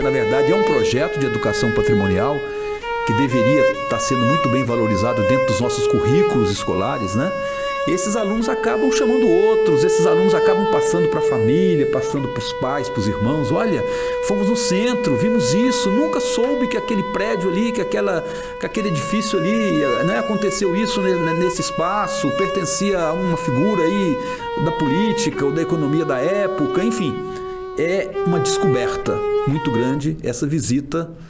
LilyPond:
\new Staff \with { instrumentName = "violin" } { \time 4/4 \tempo 4 = 64 a'4 gis'2 ais'8 c''8 | cis''4 c''4 gis'4 cis''4~ | cis''4 a'2.~ | a'4 b'2.~ |
b'1 | cis''2 b'4 cis''4~ | cis''8 b'4. ais'4 fis'4~ | fis'2 g'4 gis'8 ais'8 | }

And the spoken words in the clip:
na verdade é um projeto de educação patrimonial, que deveria estar sendo muito bem valorizado dentro dos nossos currículos escolares, né? Esses alunos acabam chamando outros, esses alunos acabam passando para a família, passando para os pais, para os irmãos. Olha, fomos no centro, vimos isso, nunca soube que aquele prédio ali, que, aquela, que aquele edifício ali, né, aconteceu isso nesse espaço, pertencia a uma figura aí da política ou da economia da época, enfim. É uma descoberta muito grande essa visita,